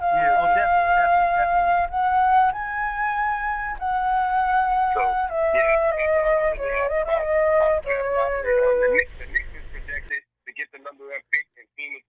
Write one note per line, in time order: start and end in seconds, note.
0.00 1.88 F5
1.89 2.52 F#5
2.52 3.77 G#5
3.78 5.30 F#5
5.30 5.91 E5
5.91 6.54 D#5
6.57 6.88 C#5
6.88 7.04 D#5
7.05 7.18 E5
7.18 7.80 D#5
7.84 8.43 C#5
8.43 9.06 B4